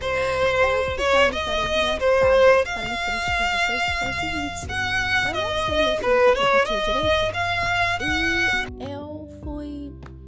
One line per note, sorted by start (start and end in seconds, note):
0.01 0.97 C5
0.97 1.31 C#5
1.32 1.98 D#5
1.99 2.65 C5
2.65 4.65 F5
4.68 5.33 F#5
5.33 5.99 D#5
6.02 6.35 B4
6.35 6.65 C#5
6.65 7.32 D#5
7.33 7.98 F5
7.98 8.65 F#5